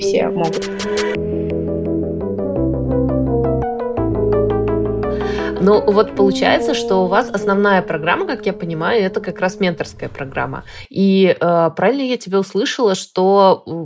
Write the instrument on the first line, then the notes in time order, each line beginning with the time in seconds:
tuba
0.00 G3
0.81 G#3
2.42 C#4
2.87 C4
3.27 A#3
4.09 G#3
5.73 C#4
6.16 C4
6.56 A#3
7.37 G#3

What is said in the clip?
все могут. Ну, вот получается, что у вас основная программа, как я понимаю, это как раз менторская программа. И э, правильно я тебя услышала, что